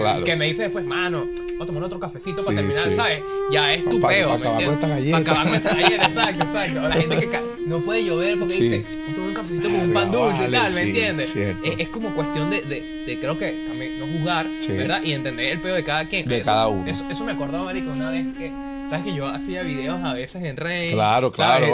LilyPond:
\new Staff \with { instrumentName = "viola" } { \time 4/4 \tempo 4 = 95 f'2.~ f'8 g'8 | gis'4 g'4 f'8 dis'8 d'4 | dis'4 f'8 dis'8 d'8 c'8 ais4 | f'2 dis'4 f'4 |
dis'2. d'4 | dis'1~ | dis'2 cis'2 | c'4 cis'2 c'4 | }